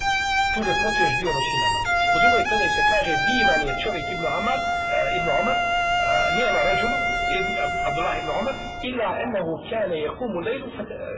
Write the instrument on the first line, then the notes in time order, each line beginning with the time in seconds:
violin
0.00 G5
0.62 G#5
1.25 A#5
1.85 F5
2.45 G#5
3.04 G5
3.66 F5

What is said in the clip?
tu ljepotu još bio noći namaz. U drugoj predaj se kaže divan je čovjek Ibn Omar, uh, e, Ibn Omar, uh, nije rađulu, Abdullah ibn Omar, ila ennehu kjane jakumu lejlu, uh,